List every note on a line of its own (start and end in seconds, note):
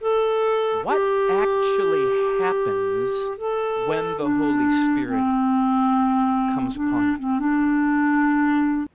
0.00 0.85 A4
0.88 3.37 G4
3.37 4.21 A4
4.21 5.05 D4
5.05 6.74 C4
6.74 7.16 D4
7.18 7.39 C4
7.39 8.87 D4